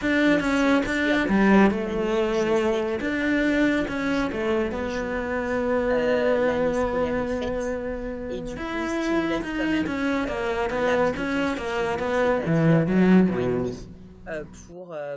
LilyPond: \new Staff \with { instrumentName = "cello" } { \time 4/4 \tempo 4 = 140 d'4 cis'4 d'4 g4 | a2. d'4~ | d'4 cis'4 a4 b4~ | b1~ |
b1 | e'2 dis'4 cis'4 | ais4 b4 cis'4 ais4 | b4 e4 fis4 b,4 | }